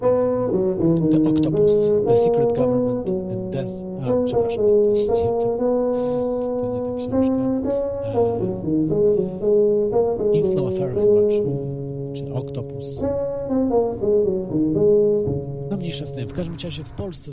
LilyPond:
\new Staff \with { instrumentName = "tuba" } { \time 4/4 \tempo 4 = 118 b4 fis8 e8 dis4 gis4 | ais4 b4 fis2 | b8 ais8 gis4 ais4 b4~ | b2 c'4 cis'4 |
ais8 fis8 dis8 gis8 fis8 gis4 ais8 | gis8 fis4 gis4 cis4.~ | cis4. cis'4 c'8 ais8 gis8 | fis8 dis8 gis4 cis2 | }